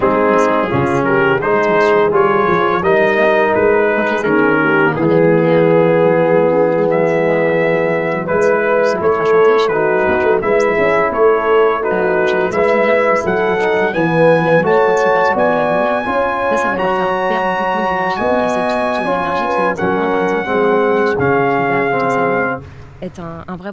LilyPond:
<<
  \new Staff \with { instrumentName = "trumpet" } { \time 4/4 \tempo 4 = 85 gis'4. ais'8 c''4 cis''4 | dis''4 b'4 ais'4 gis'4~ | gis'4.~ gis'16 e''2 b'16~ | b'8. cis''4 b'4 e''4 cis''16~ |
cis''8. b'4 e''4 fis''4 gis''16~ | gis''8. a''4 gis''2 ais''16~ | ais''4.~ ais''16 gis''2~ gis''16 | fis''2 f''2 | }
  \new Staff \with { instrumentName = "horn" } { \time 4/4 dis'4 f'8 g'8 gis'2 | ais'4. gis'4 g'8 gis'4~ | gis'2.~ gis'8. b'16~ | b'8. a'4 fis'4 b'8 gis'8 a'16~ |
a'8. fis'4 b'4 a'4 b'16~ | b'8. cis''4 d''4 cis''4~ cis''16~ | cis''4.~ cis''16 dis''4~ dis''16 cis''8 b'8 | ais'4 gis'2. | }
  \new Staff \with { instrumentName = "trombone" } { \time 4/4 c'4 cis'4 dis'4 f'4 | dis'2 cis'4 b4~ | b2.~ b8. e'16~ | e'4.~ e'16 dis'4 e'4~ e'16~ |
e'8. dis'4 e'4. dis'8 b16~ | b8. fis'2 f'4 fis'16~ | fis'2. f'4 | cis'4 c'4 cis'4 c'4 | }
  \new Staff \with { instrumentName = "tuba" } { \time 4/4 gis4 cis4 gis4 g8 f8 | g4 gis4 dis4 e4~ | e2.~ e8. gis16~ | gis8. a4. b16 a16 gis8 cis'8 a16~ |
a4.~ a16 gis4 fis4 e16~ | e8. a4 b4 cis'4 fis16~ | fis4.~ fis16 b4~ b16 cis'4 | fis4 gis4 cis2 | }
>>